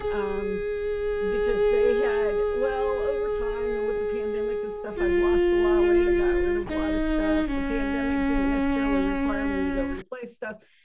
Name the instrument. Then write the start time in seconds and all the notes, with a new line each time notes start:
viola
0.00 G#4
4.96 F4
6.69 D#4
7.47 C#4